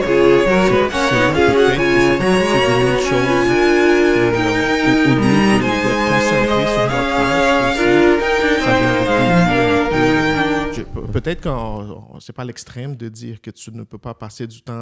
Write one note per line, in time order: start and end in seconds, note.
0.00 0.46 C#3
0.00 0.48 G#4
0.00 0.86 C#5
0.07 0.46 F4
0.46 0.67 F#3
0.46 0.89 F#4
0.46 0.69 A#4
0.69 0.91 G#3
0.69 0.90 B4
0.89 1.12 A#3
0.89 1.11 C#4
0.89 1.35 C#5
0.89 1.32 F#5
1.11 1.31 B3
1.11 1.33 D#4
1.31 1.74 C#4
1.31 1.52 F4
1.31 1.75 G#4
1.31 1.56 F5
1.52 1.73 F#4
1.52 1.77 F#5
1.75 2.20 C#3
1.75 2.20 F4
1.75 3.23 C#5
1.75 2.19 G#5
2.19 2.39 F#3
2.19 3.27 F#4
2.19 3.04 A#5
2.39 2.59 G#3
2.59 2.80 A#3
2.82 3.04 B3
3.04 3.46 C#4
3.04 4.33 G#5
3.23 4.32 F4
3.23 3.45 B4
3.46 4.32 D4
3.46 5.60 A#4
4.32 6.46 D#4
4.32 5.17 D#4
4.32 5.18 G5
5.17 5.60 G3
5.17 5.61 A#5
5.60 6.89 G#3
5.60 6.89 C5
5.60 6.47 G#5
6.47 7.75 G#4
6.47 6.88 D#5
6.88 7.76 C#4
6.88 7.75 C#5
6.88 8.17 F5
7.75 8.19 D4
7.75 8.20 F4
7.75 8.61 A#4
8.20 9.46 D#4
8.20 8.41 D#4
8.20 9.05 G5
8.41 8.60 D4
8.60 8.81 C4
8.60 9.47 C5
8.84 9.05 A#3
9.05 9.27 G#3
9.05 9.90 F5
9.27 9.49 F3
9.46 9.90 A#3
9.46 9.89 D4
9.46 10.77 A#4
9.90 10.76 D#3
9.90 10.33 D#4
9.90 10.76 G5
10.34 10.77 D4